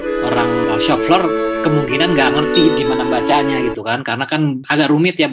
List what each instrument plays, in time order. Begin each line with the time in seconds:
0.00 cello D4, viola E4, clarinet G#4, violin B4
0.95 cello A3, clarinet A4, violin C#5
1.87 viola D4, cello D4, clarinet F#4, violin A4
2.35 viola B3
2.82 cello C#4, viola C#4, clarinet E4